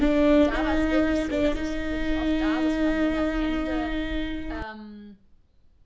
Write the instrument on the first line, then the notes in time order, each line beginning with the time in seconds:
viola
0.00 D4
0.52 D#4
1.30 D4
1.55 D#4